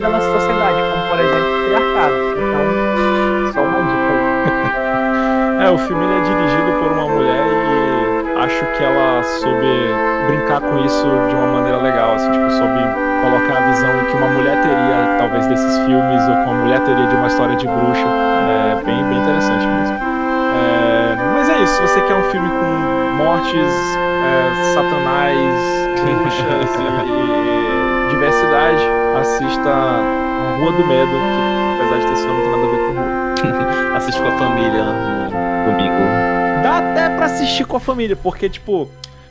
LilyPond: <<
  \new Staff \with { instrumentName = "flute" } { \time 4/4 \tempo 4 = 51 f''4 e''4 d''4 c''4 | e''4 d''4 c''4 b'4 | c''4 d''4 e''4 g''4~ | g''8 f''8 e''8 f''8 g''4 f''4 |
g''1 | a''1 | g''2 a''2 | g''2 f''2 | }
  \new Staff \with { instrumentName = "oboe" } { \time 4/4 c''2 b'4 g'4~ | g'4 gis'4 a'4 gis'4 | a'4 g'2.~ | g'2. c''4 |
b'4 c''4 d''4 c''4~ | c''2. d''4~ | d''4 c''2.~ | c''8 g'8 c''8 ais'8 a'2 | }
  \new Staff \with { instrumentName = "clarinet" } { \time 4/4 a'4 g'4. f'8 e'4 | c'4 d'4 e'2~ | e'4 d'4 c'4 d'8 c'8 | d'4 c'4 d'4 c'4 |
d'4 e'4 d'8 g'8 e'4 | f'1~ | f'4 e'4 f'2~ | f'4 e'4 c'2 | }
  \new Staff \with { instrumentName = "bassoon" } { \time 4/4 f4 c'4 g4 c4 | c'4 b4 a4 e'4 | a4 b4 c'4 b4~ | b4 c'4 b4 a4 |
g4 c'4 b4 c'4 | f2 f'8 e'8 d'8 c'8 | ais4 c'4 f8 g8 a8 ais8 | c'4 c4 f2 | }
>>